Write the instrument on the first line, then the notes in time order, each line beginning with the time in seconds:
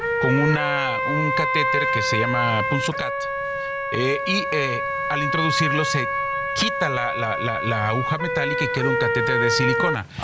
trumpet
0.00 A#4
0.56 C5
2.91 C#5
8.19 B4
8.79 A#4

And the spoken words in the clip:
con una, un catéter que se llama punzocat. eh, y eh, al introducirlo se quita la, la- la- la aguja metálica y queda un catéter de silicona.